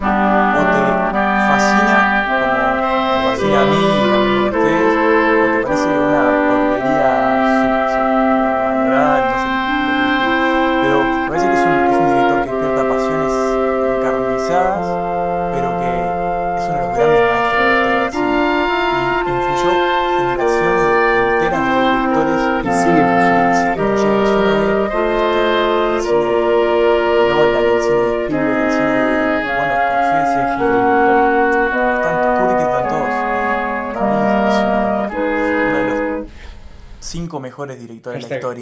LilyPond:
<<
  \new Staff \with { instrumentName = "flute" } { \time 4/4 \tempo 4 = 53 g'4 d''4 e''4 d''4 | c''4 d''4 e''2 | g''2 f''4 e''4~ | e''4 f''2. |
ais''4 a''4 g''2 | f''4 dis''2 d''4~ | d''4 dis''4 f''4 fis''4 | dis''4 cis''4 dis''4 b'4 | }
  \new Staff \with { instrumentName = "oboe" } { \time 4/4 d'4 g'4. c''8 b'4 | a'4 g'2. | c''2 gis'8 ais'8 c''4~ | c''2. d''4 |
f''4 c''4 d''4 c''8 ais'8 | a'4 ais'4 c''4 ais'4~ | ais'4 gis'2 fis'4~ | fis'4 gis'4 ais'4 gis'4 | }
  \new Staff \with { instrumentName = "clarinet" } { \time 4/4 b8 a8 b4 c'4 g'8 f'8 | e'4 d'4 c'2~ | c'8 d'8 e'4 f'4 g'4~ | g'4 a'2 ais'4 |
f'2. e'4 | c'4 g'4 f'2~ | f'4 dis'4 cis'2 | b2 ais4 dis'4 | }
  \new Staff \with { instrumentName = "bassoon" } { \time 4/4 g8 fis8 g4 c'4 g4 | a4 b4 c'2~ | c'2 cis'4 c'4~ | c'4 f2 ais8 c'8 |
d'8 e'8 f'4 ais4 c'4 | f4 g4 a4 ais4~ | ais4 c'4 cis'4 ais4 | b4 gis4 g4 gis4 | }
>>